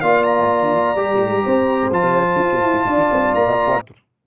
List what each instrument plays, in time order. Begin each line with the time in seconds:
0.00 tuba A#3, trombone F4, horn D5, trumpet F5
0.23 trumpet A#5
0.95 tuba G3, trombone G4
1.44 tuba C4, horn C5
1.91 tuba F3, trombone F4, trumpet A5
2.38 tuba F4
2.61 tuba E4
2.86 tuba D4, horn D5
3.11 tuba C4
3.34 tuba A#3, trumpet A#5